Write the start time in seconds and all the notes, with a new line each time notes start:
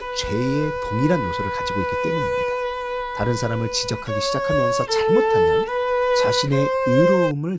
0.00 B4
4.07 C#5
4.87 A4
5.66 B4
6.51 C5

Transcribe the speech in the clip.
죄의 동일한 요소를 가지고 있기 때문입니다. 다른 사람을 지적하기 시작하면서 잘못하면 자신의 의로움을